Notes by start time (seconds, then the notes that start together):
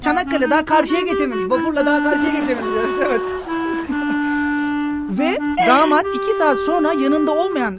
0.02 B3
0.24 C#4
0.41 D#4
0.66 E4
0.86 F#4
1.07 G4
1.28 F#4
1.49 E4
1.74 D4
2.58 F#4
3.44 E4
3.88 D4
5.14 C4
5.36 D4
5.58 E4
5.79 F#4
6.01 G4